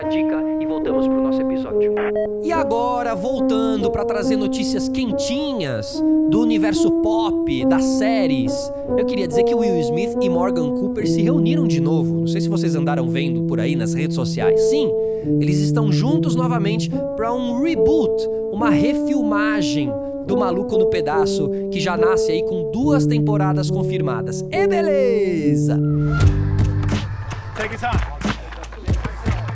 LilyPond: \new Staff \with { instrumentName = "tuba" } { \time 4/4 \tempo 4 = 71 dis'4 c'4 gis4 cis'4 | c'8 ais8 c'4 cis'4 dis'4 | e'4 c'4 cis'8 b8 ais4 | b4 e2.~ |
e4 a4 d4 e4 | cis'4 a4 d'4. cis'8 | b8 a8 g4 a4 d4 | fis4 g4 d4 g,4 | }